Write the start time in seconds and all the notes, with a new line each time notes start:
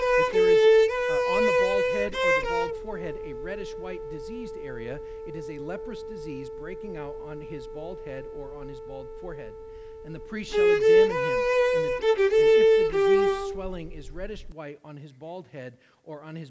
0.00 B4
0.33 A4
0.88 B4
2.13 C5
2.43 A#4
2.71 A4
10.52 G#4
10.81 A4
11.09 B4
12.01 A4
12.16 G4
12.30 A4
12.92 G4